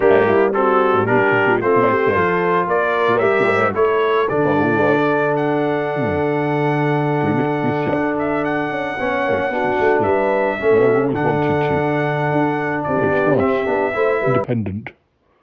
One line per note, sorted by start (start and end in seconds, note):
0.00 1.60 G3
0.00 0.53 A#3
0.00 0.26 D4
0.00 0.52 G4
0.27 0.54 E4
0.53 1.06 C4
0.53 1.08 F#4
0.53 1.06 A4
1.06 1.59 D4
1.06 1.60 G4
1.06 1.59 A#4
1.60 2.14 A3
1.60 2.13 C4
1.60 1.87 F4
1.60 2.68 C5
1.89 2.14 G4
2.13 2.66 F3
2.13 3.20 F4
2.13 2.66 A4
2.66 3.19 A#3
2.66 3.73 A#4
2.66 3.18 D5
3.18 3.72 G3
3.18 3.74 G4
3.18 3.72 E5
3.74 4.28 A3
3.74 4.27 E4
3.74 8.97 A4
3.74 4.28 C#5
4.28 7.89 D3
4.28 8.98 D4
4.28 5.35 D5
5.36 8.17 F#5
7.89 8.69 D4
8.18 8.44 E5
8.44 10.02 F#5
8.69 8.95 C#4
8.99 9.25 B3
8.99 9.51 C#4
8.99 9.52 C#5
9.25 9.49 A#3
9.49 9.76 B3
9.49 10.58 D4
9.49 10.03 F#4
9.79 10.03 A3
10.02 10.57 G3
10.02 10.56 B4
10.02 11.09 E5
10.58 11.11 A3
10.58 11.12 C#4
10.58 12.86 A4
11.11 12.31 D3
11.11 13.38 D4
11.11 12.83 F#5
12.31 12.85 D4
12.83 13.11 C4
12.83 13.94 G4
12.83 13.36 D5
13.11 13.36 B3
13.36 13.63 C4
13.36 13.65 C4
13.36 14.44 E5
13.65 13.93 B3
13.65 13.92 D4
13.93 14.21 A3
13.93 14.44 E4
13.93 14.20 C5
14.20 14.44 G3
14.20 14.44 B4